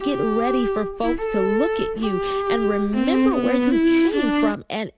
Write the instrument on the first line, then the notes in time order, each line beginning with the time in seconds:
viola
0.00 G4
1.03 E4
1.18 A4
2.01 G4
2.93 C4
3.32 B3
3.71 E4
4.13 D4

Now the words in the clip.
Get ready for folks to look at you and remember where you came from and